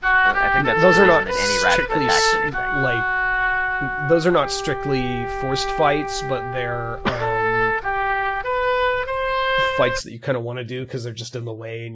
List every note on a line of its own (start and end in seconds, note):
0.02 0.33 F#4
0.33 0.63 G4
0.63 1.26 A4
1.27 1.89 B4
1.89 2.51 A4
2.52 4.39 F#4
4.39 7.19 G4
7.19 7.81 A4
7.83 8.43 G4
8.43 9.06 B4
9.06 10.00 C5